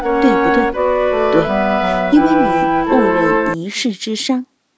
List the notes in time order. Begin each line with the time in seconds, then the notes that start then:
0.00 A#3 C#4 C#5 F#5
0.72 B3 F#4 B4 D5
1.10 A3
1.42 G3 B3 E5
1.81 F#3
2.12 E3 E4 G5
2.85 A3 A4 C5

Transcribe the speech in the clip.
对不对？对，因为你不忍一世之伤，